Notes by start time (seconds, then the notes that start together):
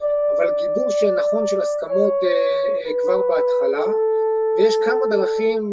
0.00 D5
1.87 C#5
2.84 B4
3.74 A4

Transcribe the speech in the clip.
אבל גיבוש נכון של הסכמות כבר בהתחלה, ויש כמה דרכים